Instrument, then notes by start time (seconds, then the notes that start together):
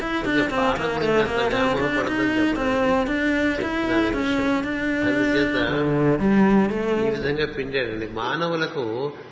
cello
0.00 E4
0.24 D4
0.50 C4
0.76 A#3
1.00 A3
1.25 A#3
1.51 C4
1.79 D4
2.07 D#4
2.55 C4
3.07 D4
3.61 E4
4.13 C#4
4.63 D4
5.67 D3
6.19 G3
6.69 A3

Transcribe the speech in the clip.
ఊరికే పాల గురించి అంత వ్యామోహపడద్దని చెప్పడానికి చెప్తున్నాను ఈ విషయం. అందుచేత ఈ విధంగా పిండాడండి. మానవులకు